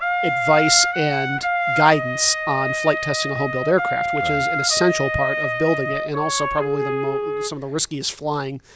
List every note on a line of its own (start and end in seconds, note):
0.00 0.93 F5
0.93 1.40 F#5
1.42 1.88 F5
1.88 3.75 D#5
3.76 4.69 F5
4.69 6.10 D#5
6.13 6.59 C#5
6.59 7.53 G#4